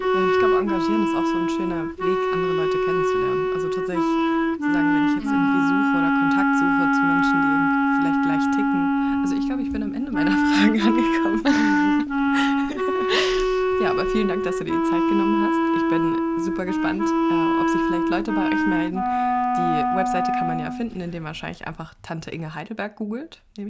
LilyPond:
\new Staff \with { instrumentName = "clarinet" } { \time 4/4 \tempo 4 = 92 fis'4 e'2 fis'4~ | fis'2 e'4 d'4 | cis'1~ | cis'2.~ cis'8 d'8~ |
d'8 e'4 d'4 cis'4 fis'8~ | fis'2~ fis'8 e'4.~ | e'4. dis'8 e'2 | dis'4 b2. | }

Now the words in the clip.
ja, und ich glaube, engagieren ist auch so ein schöner Weg, andere Leute kennenzulernen. Also tatsächlich zu sagen, wenn ich jetzt mhm. irgendwie suche oder Kontakt suche zu Menschen, die irgendwie vielleicht gleich ticken. Also ich glaube, ich bin am Ende meiner Fragen angekommen. ja, aber vielen Dank, dass du dir die Zeit genommen hast. Ich bin super gespannt, äh, ob sich vielleicht Leute bei euch melden. Die Webseite kann man ja finden, indem man wahrscheinlich einfach Tante Inge Heidelberg googelt, nehme